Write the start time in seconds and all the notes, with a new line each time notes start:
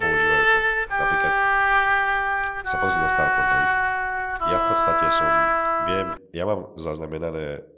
0.00 A4
0.90 G4
2.64 F#4
4.39 E4